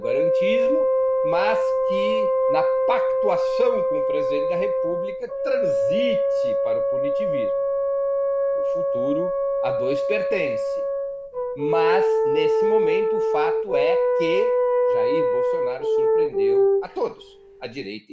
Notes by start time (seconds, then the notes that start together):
0.00 C5
5.28 C#5
11.33 B4
11.58 A4
13.68 B4
15.79 A4
16.32 G4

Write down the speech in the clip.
garantismo, mas que, na pactuação com o presidente da República, transite para o punitivismo. O futuro a dois pertence. Mas, nesse momento, o fato é que Jair Bolsonaro surpreendeu a todos, a direita